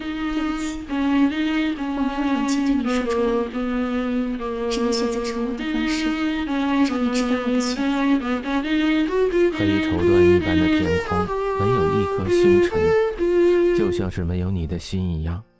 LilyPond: \new Staff \with { instrumentName = "viola" } { \time 4/4 \tempo 4 = 137 dis'2 cis'4 dis'4 | cis'2~ cis'8 b8 ais4 | b2 ais2~ | ais8. dis'2 cis'4 b16~ |
b4.~ b16 cis'4 b8 cis'8 dis'16~ | dis'8. fis'8 f'8 dis'4 f'4 dis'16~ | dis'8. ais'8 gis'8 g'2~ g'16 | f'4 a'4 f'2 | }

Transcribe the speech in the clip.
对不起，我没有勇气对你说出忘了，只能选择沉默的方式，让你知道我的选择。黑绸缎一般的天空。没有一颗星辰，就像是没有你的心一样。